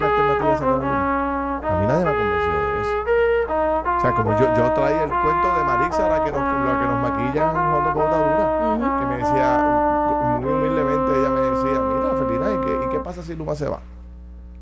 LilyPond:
\new Staff \with { instrumentName = "trombone" } { \time 4/4 \tempo 4 = 147 gis'4 dis'8 c'8 cis'2 | dis'4 gis'2~ gis'8 ais'8~ | ais'8 dis'4 f'4 dis'4.~ | dis'8 f'2 dis'4 cis'8~ |
cis'2 dis'8 f'4 dis'8~ | dis'4. cis'4 d'4.~ | d'4. c'2~ c'8~ | c'1 | }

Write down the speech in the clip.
la alternativa es sacar a Luma? A mí nadie me ha convencido de eso. O sea, como yo, yo traía el cuento de Marixa, la que nos, la que nos maquilla en Juan de Dura, que me decía, muy humildemente, ella me decía, mira, Felina, ¿y qué, ¿y qué pasa si Luma se va?